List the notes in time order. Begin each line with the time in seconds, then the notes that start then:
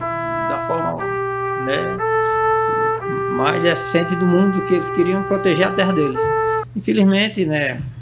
0.00 E4
0.99 G4
1.98 A4
3.00 G4
6.14 A4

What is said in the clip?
da forma né, mais decente do mundo que eles queriam proteger a terra deles. Infelizmente, né,